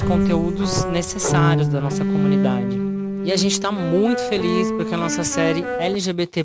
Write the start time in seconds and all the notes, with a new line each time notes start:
0.00 G3
0.62 F#3
1.28 D3
1.88 G3
3.76 C4
4.05 B3
4.38 A3
5.00 D4
5.31 C#4
5.62 B3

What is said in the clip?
conteúdos necessários da nossa comunidade. E a gente está muito feliz porque a nossa série LGBT